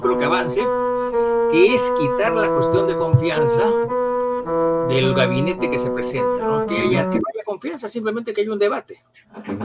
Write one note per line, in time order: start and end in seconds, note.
0.01 0.56 B2
0.57 1.11 B3
1.11 1.67 A#3
1.67 2.22 B3
2.22 3.34 E3
3.34 3.87 A#3
3.87 4.42 B3
4.44 5.00 E3
5.01 5.56 F#3
5.56 6.11 B2
6.15 6.39 B3
6.39 6.66 A3
6.66 6.91 G#3
6.91 7.19 F#3